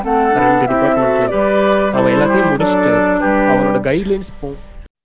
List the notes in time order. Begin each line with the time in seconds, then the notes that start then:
0.00 A3 C4 A4 F#5
0.30 B3 D4
0.66 C4 E4 G4 E5
0.95 F#4 A4
1.27 G3 G4 B4 D5
1.92 E4 A4 C5
2.27 G4
2.57 F#3 D4 A4 D5
3.20 G3 G4 B4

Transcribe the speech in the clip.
ரெண்டு டிபார்ட்மெண்ட்லையும் அவன் எல்லாத்தையும் முடிச்சுட்டு அவனோட கைட்லைன்ஸ்க்கும்